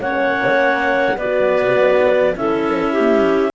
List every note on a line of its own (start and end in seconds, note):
0.00 1.17 A#3
0.00 1.19 C#4
0.00 1.16 C#5
0.00 1.17 F#5
1.16 2.35 B3
1.16 2.36 F#4
1.16 2.34 B4
1.16 2.35 D5
2.35 3.50 C#4
2.35 3.50 E4
2.35 2.92 A4
2.35 3.50 E5
2.92 3.50 G4